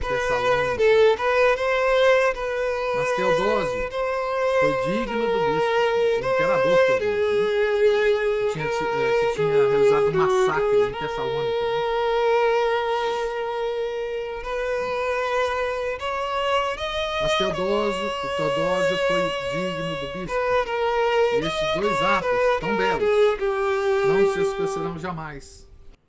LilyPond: \new Staff \with { instrumentName = "violin" } { \time 4/4 \tempo 4 = 77 b'4 a'8 b'8 c''4 b'4~ | b'4 c''4. ais'4. | c''4 gis'2 ais'4 | gis'4 fis'8 gis'8 ais'2~ |
ais'2~ ais'8 b'4.~ | b'8 cis''4 dis''4 cis''4.~ | cis''2 b'8 ais'4 dis''8 | cis''8 b'8 ais'8 gis'8 g'2 | }